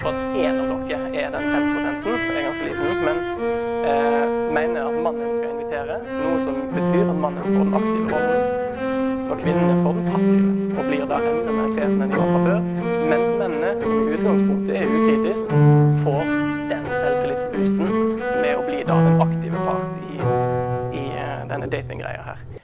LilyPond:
\new Staff \with { instrumentName = "double bass" } { \time 4/4 \tempo 4 = 89 c'2 d'4 e'4 | f'4 ais2.~ | ais4 c'4 f4 g8 a8 | b4 c'4 f4 g4 |
c'8 ais8 a8 g8 f4 ais4~ | ais8 a8 g4 a4 d4 | d'4 b4 g8 a8 b4 | e4 fis4 b,2 | }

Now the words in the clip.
for at én av dere er den 5% er ganske liten. Men eh, mener at mannen skal invitere, noe som betyr at mannen får den aktive rollen. når kvinnene får den passive og blir da enda mer kresne enn de var fra før. Mens mennene, som i utgangspunktet er ukritisk, får den selvtillitsboosten med å bli da den aktive part i, i eh, denne datinggreia her.